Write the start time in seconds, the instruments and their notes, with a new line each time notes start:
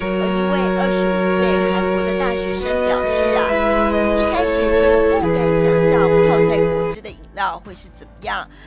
0.00 cello F#3, viola F#4, violin A#4 C#5
2.59 cello B3, violin B4 D#5
3.03 cello A3
3.47 cello G#3, viola E4, violin E5
3.91 violin D#5
4.33 cello A3, violin A4 C#5
5.22 cello E3, violin G#4 B4